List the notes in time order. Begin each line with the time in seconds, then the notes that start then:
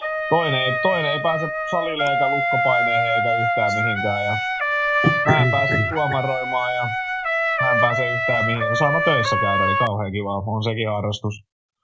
0.01 D#5
1.98 F5
3.95 F#5
4.60 D5
5.25 E5
5.95 F#5
7.24 E5
7.58 D5
7.89 E5
8.59 D5
9.24 C#5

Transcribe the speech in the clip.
toinen ei, toinen ei pääse salille eikä lukkopaineihin eikä yhtään mihinkään. Ja mä en pääse tuomaroimaan ja mä en pääse yhtään mihin. No saan mä töissä käydä, niin kauhean kiva on sekin harrastus.